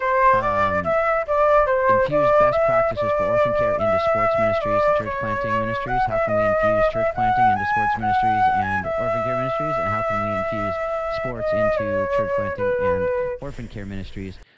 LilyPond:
\new Staff \with { instrumentName = "flute" } { \time 4/4 \tempo 4 = 143 c''4 d''4 e''4 d''4 | c''4 d''4 e''4 d''4~ | d''4 e''2 d''4 | cis''2 fis''8 e''8 dis''4~ |
dis''8 e''8 fis''4 gis''4 fis''4~ | fis''8 gis''8 e''2.~ | e''2. dis''4 | cis''2 b'2 | }